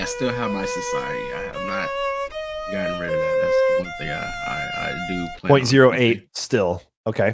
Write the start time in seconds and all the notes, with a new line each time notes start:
0.00 B4
1.53 C#5
2.31 D#5
3.07 C5
3.84 F5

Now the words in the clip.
I still have my society. I have not gotten rid of that. That's the one thing I I, I do. Point zero eight still okay.